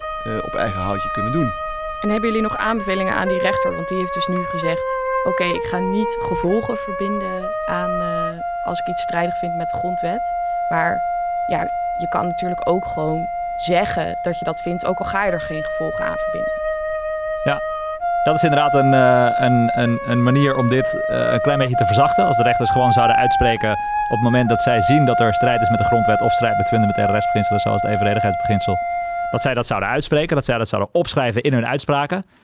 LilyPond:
\new Staff \with { instrumentName = "flute" } { \time 4/4 \tempo 4 = 65 dis''2. cis''8 c''8 | cis''4 c''4 ais'4 cis''4 | dis''4 f''2.~ | f''1~ |
f''8 dis''2. f''8~ | f''4. cis''4 dis''4 f''8~ | f''8 g''4 gis''4 f''4.~ | f''1 | }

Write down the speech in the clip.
eh, op eigen houtje kunnen doen. En hebben jullie nog aanbevelingen aan die rechter? Want die heeft dus nu gezegd: Oké, ik ga niet gevolgen verbinden aan eh, als ik iets strijdig vind met de grondwet. Maar ja, je kan natuurlijk ook gewoon zeggen dat je dat vindt, ook al ga je er geen gevolgen aan verbinden. Dat is inderdaad een, eh, een, een, een manier om dit eh, een klein beetje te verzachten. Als de rechters gewoon zouden uitspreken op het moment dat zij zien dat er strijd is met de grondwet of strijd met fundamentele rechtsbeginselen, zoals het evenredigheidsbeginsel, dat zij dat zouden uitspreken, dat zij dat zouden opschrijven in hun uitspraken,